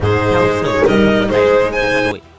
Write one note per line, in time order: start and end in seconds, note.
0.00 0.39 G#2
0.00 2.12 D#4
0.00 0.84 G#4
0.00 0.64 C5
0.39 0.82 G#3
0.64 0.86 C#5
0.84 1.30 G3
0.84 1.27 A#4
0.84 1.29 D#5
1.29 2.12 G#3
1.29 1.72 G#4
1.29 1.72 C5
1.72 2.12 C5
1.72 2.12 G#5